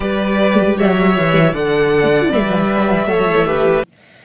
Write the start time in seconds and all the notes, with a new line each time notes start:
0.00 G3 G4 B4 D5
0.77 F#3 C#5 E5
1.17 E3
1.53 D3 A4 D5 F#5
2.31 G3 B4 E5
3.06 A3 A4 C#5
3.46 G4 B4